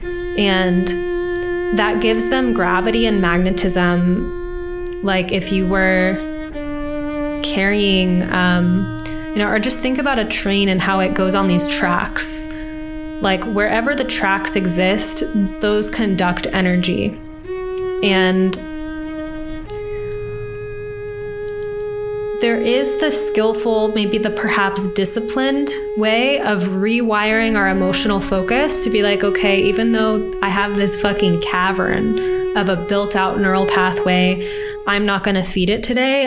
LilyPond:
\new Staff \with { instrumentName = "viola" } { \time 4/4 \tempo 4 = 55 f'1~ | f'4 dis'4 d'4 dis'4~ | dis'2 d'4 dis'4~ | dis'1 |
fis'4 dis'4 gis'2~ | gis'1~ | gis'4 cis'4 fis'2 | gis'4 fis'4 gis'2 | }